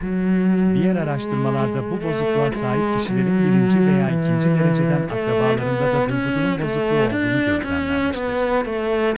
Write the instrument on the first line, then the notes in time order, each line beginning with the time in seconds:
cello
0.01 F#3
1.01 G#3
2.01 A3
2.54 G#3
3.07 F#3
4.07 E3
5.09 A3
5.58 B3
6.09 C#4
6.61 A3
7.10 D4
7.63 C#4
8.14 B3
8.65 A3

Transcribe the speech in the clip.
Diğer araştırmalarda bu bozukluğa sahip kişilerin birinci veya ikinci dereceden akrabalarında da duygudunun bozukluğu olduğunu gözlemlenmiştir.